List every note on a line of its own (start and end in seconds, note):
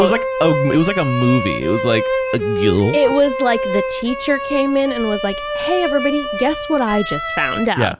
0.00 0.79 C5
0.79 1.60 C#5
1.60 2.38 C5
2.38 2.78 G#4
2.80 3.21 A#4
3.23 4.04 C5
4.05 4.84 C#5
4.84 6.86 D5
6.86 7.67 E5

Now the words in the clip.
was like a, it was like a movie. It was like a gulp. it was like the teacher came in and was like, "Hey, everybody, guess what I just found out?" yeah.